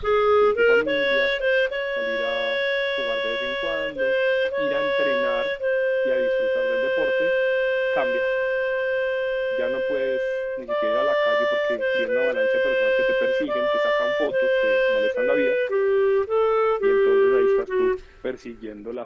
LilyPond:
\new Staff \with { instrumentName = "clarinet" } { \time 4/4 \tempo 4 = 107 gis'4 ais'8 cis''4 c''8 cis''4~ | cis''2. c''4 | cis''2 c''2~ | c''1~ |
c''2. d''4~ | d''4 c''8 b'8 c''2 | d''4. c''4. b'4 | g'4 a'4 g'4. fis'8 | }